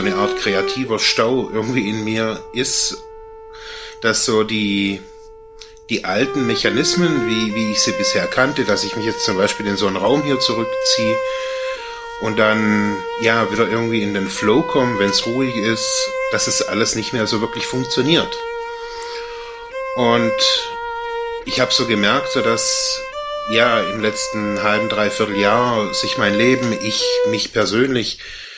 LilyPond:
\new Staff \with { instrumentName = "violin" } { \time 4/4 \tempo 4 = 70 fis'8 g'8 a'2.~ | a'2.~ a'16 g'8 f'16~ | f'8. c''4 ais'2 c''16~ | c''4.~ c''16 ais'2~ ais'16~ |
ais'8. b'4 c''2 ais'16~ | ais'2. c''4 | ais'4 c''2 d''4 | c''4. b'8 c''4. b'8 | }